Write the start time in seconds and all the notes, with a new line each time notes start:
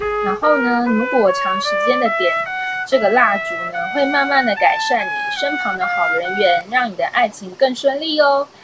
0.00 G#4
0.43 A#4
0.85 B4
1.26 C#5
1.64 D5
2.04 E5
2.45 F#5
2.91 E5
3.73 F#5
4.56 A5
4.98 G#5
5.36 F#5
5.80 F5
6.23 F#5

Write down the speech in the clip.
然后呢，如果长时间的点这个蜡烛呢，会慢慢的改善你身旁的好人缘，让你的爱情更顺利哦。